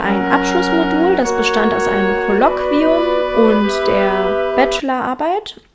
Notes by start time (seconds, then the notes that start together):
0.00 F#3 C#4 A#4 F#5
1.22 A#3 F#4 C#5
2.42 B3 B4 D5
3.60 G4
3.67 E5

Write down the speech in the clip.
ein Abschlussmodul, das bestand aus einem Kolloquium und der Bachelorarbeit.